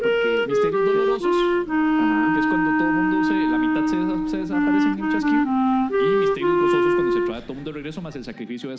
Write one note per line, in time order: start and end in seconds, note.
0.00 0.47 A#4
0.47 0.71 G#4
0.71 1.18 G4
1.19 1.65 F4
1.65 4.48 D#4
4.48 4.95 D4
4.97 5.21 D#4
5.21 5.44 D4
5.44 5.89 C4
5.89 6.37 G4
6.39 7.33 F4